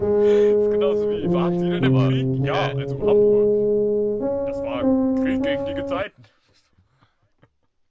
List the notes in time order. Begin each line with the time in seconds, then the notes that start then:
0.00 G#3
1.23 F3
1.79 C3
2.39 C#3
3.00 G#3
4.19 C#4
4.80 C4
5.39 C#4